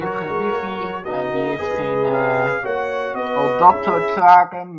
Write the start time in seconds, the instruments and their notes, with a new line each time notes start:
0.00 tuba F#3, trombone F#4, horn A#4, trumpet C#5
0.28 tuba G#3
0.51 tuba A#3
0.80 tuba F#3
1.02 tuba B3, trombone D#4, horn F#4, trumpet D#5
1.30 tuba A#3
1.57 tuba B3, trombone G#4, horn B4
1.73 tuba G#3
2.08 tuba C#4, trumpet F5
2.62 tuba A#3, trombone F#4, horn C#5, trumpet F#5
3.13 tuba B3, horn B4, trumpet D#5
3.67 tuba C#4, trombone E4, horn G#4, trumpet E5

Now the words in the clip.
heeft geen wifi, en die heeft geen eh, al dat soort zaken,